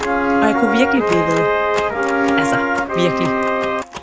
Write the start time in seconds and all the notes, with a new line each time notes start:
0.00 C#4 F4 G#4 F5
0.53 F#4 A#4
0.95 G#3 G#4 C5 D#5
1.89 C#4 G4 A#4 F5
2.39 F4
2.87 C4 G4 C5 D#5